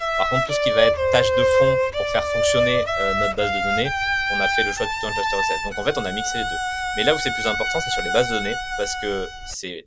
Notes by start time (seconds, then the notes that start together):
0.00 E5
0.48 D5
0.96 C5
1.93 D5
2.86 E5
3.37 F5
3.84 G5
4.77 A5
5.71 F#5